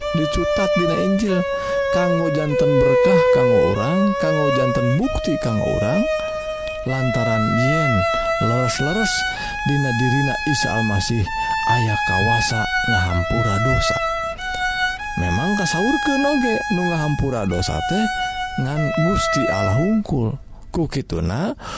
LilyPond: \new Staff \with { instrumentName = "violin" } { \time 4/4 \tempo 4 = 96 d''2 cis''2 | b'2 cis''2 | dis''2. e''4~ | e''2 fis''4 gis''4~ |
gis''2 a''4 gis''4 | fis''4 e''2 fis''4 | gis''1 | fis''2 e''2 | }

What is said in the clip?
Dicutat Dina Injil. Kanggo jantan berkah kanggo orang kanggo jantan bukti kanggo orang lantaran yen leres-leres Dina dirina Isa Almasih ayah kawasa ngahampura dosa. memang kasur ke noge nu ngahampura dosa teh ngan Gusti Allah hungkul. Ku kituna